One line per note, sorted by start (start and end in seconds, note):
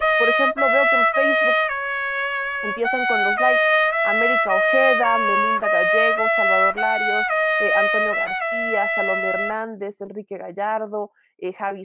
0.00 0.55 D#5
0.57 1.13 E5
1.13 1.68 D#5
1.68 2.81 C#5
2.83 3.37 F#5
3.37 3.92 D#5
3.92 4.48 E5
4.49 5.03 D#5
5.03 5.59 C#5
5.62 6.16 D#5
6.16 6.72 E5
6.76 7.29 F#5
7.29 8.12 D#5
8.12 8.26 E5
8.26 8.40 F#5
8.40 9.53 E5